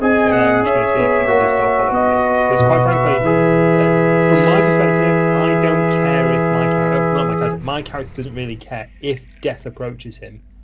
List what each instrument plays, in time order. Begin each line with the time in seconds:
0.00 tuba C4, trombone G#4, horn D#5, trumpet G#5
0.31 trumpet F#5
0.63 tuba C#4, horn C#5, trumpet E5
0.97 tuba B3
1.27 tuba A#3, trombone F#4
1.90 tuba B3, horn B4, trumpet D#5
2.58 tuba B2
2.90 trumpet E5
3.20 tuba E3, trombone G#4